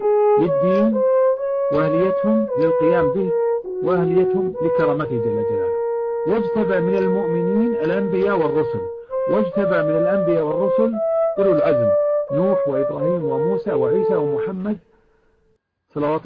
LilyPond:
\new Staff \with { instrumentName = "horn" } { \time 4/4 \tempo 4 = 132 gis'4 cis''4 c''4 cis''4~ | cis''4. b'4. ais'4 | fis'2 b'4 ais'4~ | ais'1~ |
ais'1 | c''4 d''2 c''4 | e''4 d''2 cis''4 | d''8 c''8 ais'4 a'2 | }